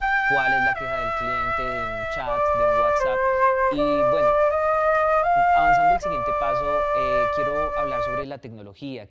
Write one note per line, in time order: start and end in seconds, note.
0.00 0.74 G5
0.74 2.24 E5
2.26 2.99 D5
2.99 3.74 C5
3.76 4.50 D5
4.50 5.23 D#5
5.23 5.98 F5
6.01 8.23 D5